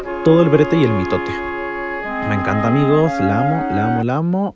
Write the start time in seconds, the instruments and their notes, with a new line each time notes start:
0.00 bassoon C#3, clarinet F4, oboe G#4, flute C#5
2.02 bassoon G#3, clarinet C4, flute D#5
3.00 bassoon C#4, clarinet C#4, flute F5
3.52 clarinet D#4, flute F#5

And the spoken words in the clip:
Todo el Brete y el Mitote. Me encanta amigos, la amo, la amo, la amo.